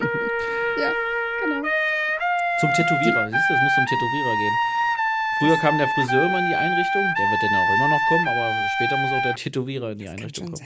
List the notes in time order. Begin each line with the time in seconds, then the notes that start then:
0.00 A#4
1.63 D#5
2.19 F5
3.32 G5
3.86 A#5
4.96 A5
6.07 G5
7.15 A5
8.25 G5